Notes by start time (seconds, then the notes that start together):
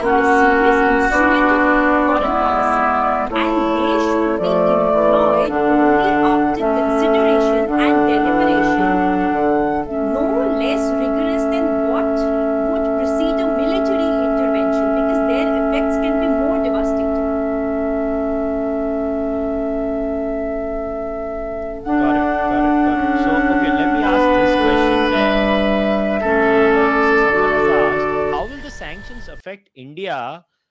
0.00 A#3 C#4 F#4 F#5
1.10 B3 D4 D5
2.18 G#3 B3 E4
3.30 A3 E4 A4 C#5
4.38 F3 A3 D5
4.92 E3
5.47 D3 D4 F#5
6.57 A3 C#4 E5
7.67 D3 D4 F#5
8.21 E3
8.76 F#3
9.31 D3
9.85 A3 C#4 E5
21.82 D4 F#5
22.93 C#4
24.01 B3 B4
24.57 A3
25.11 G3 E5
26.20 A3 C#4 A4
26.74 D5
27.28 D3 F#4